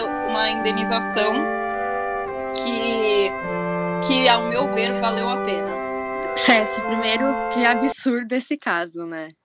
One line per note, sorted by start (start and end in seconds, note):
0.00 0.58 B3
0.00 1.13 D4
0.00 2.26 D5
0.00 1.13 G5
0.58 1.15 G3
1.13 1.72 A3
1.13 3.39 G4
1.13 2.26 F5
1.72 2.28 B3
2.26 3.42 C4
2.26 4.53 C5
2.26 3.42 E5
3.42 4.55 F3
3.42 4.52 A4
3.42 5.69 D5
4.52 5.68 G3
4.52 6.79 G4
4.52 5.67 B4
5.67 6.24 C4
5.67 7.92 C5
5.67 6.81 E5
6.24 6.80 B3
6.80 7.92 A3
6.80 7.92 A4
6.80 7.92 F5